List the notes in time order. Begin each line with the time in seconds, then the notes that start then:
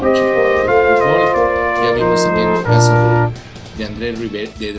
0.00 C4 G4 C5 D#5
0.34 A#3
0.66 A3 F4 F5
1.00 D#5
1.33 A#3 D5
1.68 A#4
1.96 F3 D#4 C5
2.31 A4
2.64 A#2 D4 F4 A#4